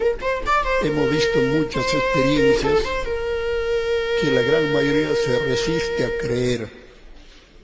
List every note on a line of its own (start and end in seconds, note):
0.00 0.18 A#4
0.21 0.43 C5
0.46 0.63 D5
0.63 0.85 C5
0.85 1.72 A#4
1.73 2.37 C5
2.37 2.58 A#4
2.63 2.84 A4
2.84 3.05 C5
3.05 6.52 A#4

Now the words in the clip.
hemos visto muchas experiencias que la gran mayoría se resiste a creer.